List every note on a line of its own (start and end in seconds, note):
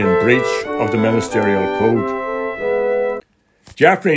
0.00 0.65 A3
0.00 0.30 A4
0.00 0.29 C5
0.00 0.63 E5
0.29 0.64 G4
0.29 0.61 B4
0.63 0.96 D4
0.63 0.96 F#4
0.63 1.30 A4
0.63 1.28 F#5
0.96 1.28 C4
0.96 1.29 E4
1.28 1.92 B3
1.28 1.93 D4
1.28 2.24 G4
1.28 1.95 G5
1.92 2.57 C4
1.92 2.58 C4
1.92 3.20 E5
2.24 2.56 A4
2.58 3.20 G#3
2.58 3.20 B3
2.58 3.20 B4